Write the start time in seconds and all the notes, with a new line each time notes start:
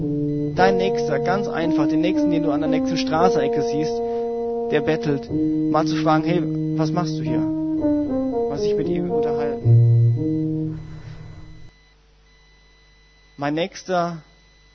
0.00 D3
0.57 A#3
1.62 D#4
2.14 D4
2.64 C4
3.17 A#3
5.29 D#3
7.25 D#4
7.81 D4
8.09 C4
8.32 A#3
8.56 G#3
8.84 F3
9.09 A#3
9.63 A#2
10.16 D#3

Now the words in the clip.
Dein Nächster, ganz einfach, den Nächsten, den du an der nächsten Straßenecke siehst, der bettelt, mal zu fragen, hey, was machst du hier? Mal sich mit ihm unterhalten. Mein Nächster